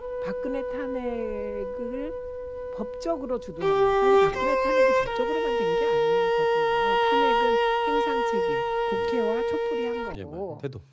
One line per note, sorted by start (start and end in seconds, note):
0.00 3.60 B4
3.60 4.33 G4
4.34 5.05 C5
5.05 10.11 A#4